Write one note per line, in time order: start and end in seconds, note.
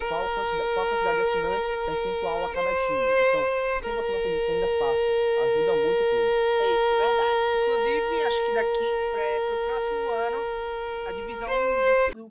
0.00 2.54 A#4
2.54 3.82 C5
3.82 11.47 A#4
11.47 12.11 C5